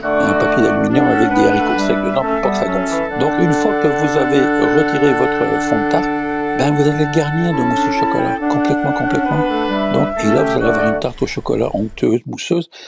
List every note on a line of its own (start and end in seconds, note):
0.00 0.90 D3
0.00 0.85 A3
0.00 0.89 F#4
0.00 0.90 D5
0.85 2.17 D4
0.85 1.10 D4
0.85 1.79 F#5
0.92 1.29 A4
1.10 1.32 C#4
1.29 1.54 B3
1.29 2.17 B4
1.57 1.76 A3
1.76 2.20 G3
1.76 3.09 E5
2.19 2.41 A3
2.19 2.41 C#4
2.19 9.24 A4
2.41 2.64 G3
2.41 2.63 B3
2.63 2.87 F#3
2.63 3.07 C#4
2.89 3.08 E3
3.08 7.49 D3
3.08 7.49 D4
3.08 7.50 F#5
7.49 8.37 C#4
7.49 7.71 E4
7.49 8.17 A5
7.71 7.93 D4
7.94 8.38 E4
8.17 8.39 G5
8.38 10.15 D4
8.38 9.05 D4
8.38 9.71 F#5
9.05 9.26 C#4
9.24 9.48 B3
9.24 10.12 B4
9.48 9.67 A3
9.67 10.11 G3
9.67 10.59 E5
10.15 10.60 A3
10.15 10.59 C#4
10.15 10.36 A4
10.36 10.58 G4
10.59 11.04 D3
10.59 11.03 A3
10.59 11.03 F#4
10.59 11.04 D5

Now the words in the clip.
un papier d'aluminium avec des haricots secs dedans pour pas que ça gonfle. Donc une fois que vous avez retiré votre fond de tarte, ben vous allez le garnir de mousse au chocolat, complètement, complètement. Donc, et là, vous allez avoir une tarte au chocolat onctueuse, mousseuse.